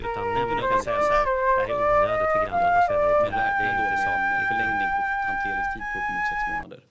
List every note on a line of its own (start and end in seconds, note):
0.02 0.61 A#4
0.61 0.82 C5
0.85 1.25 D5
1.25 1.66 C5
1.68 2.05 D5
2.05 2.47 D#5
2.51 2.87 F5
2.87 3.29 D5
3.31 5.78 G5
5.78 6.61 G#5